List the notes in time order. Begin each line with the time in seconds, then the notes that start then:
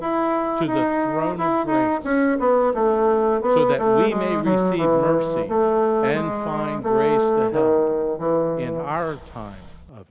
0.00 E4
0.66 D#4
1.38 E4
1.66 D#4
2.04 C#4
2.39 B3
2.74 A3
3.41 B3
3.78 A3
4.09 G#3
4.44 F#3
4.76 E3
5.48 A3
6.13 G#3
6.82 A3
7.51 D#3
8.18 E3